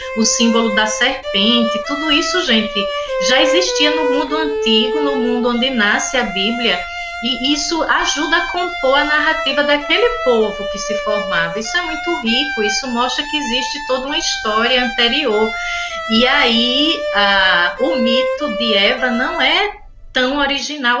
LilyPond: \new Staff \with { instrumentName = "violin" } { \time 4/4 \tempo 4 = 98 c''2 d''4 e''4 | d''4 c''4 b'4 a'4~ | a'4 f''2.~ | f''4 g''4 f''4 e''8 d''8 |
e''4 d''2 f''4 | g''4 a''2 g''4~ | g''4 f''4 e''4 d''4~ | d''4 c''4 d''4 e''4 | }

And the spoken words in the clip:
o símbolo da serpente, tudo isso, gente, já existia no mundo antigo, no mundo onde nasce a Bíblia, e isso ajuda a compor a narrativa daquele povo que se formava. Isso é muito rico, isso mostra que existe toda uma história anterior. E aí, a, o mito de Eva não é tão original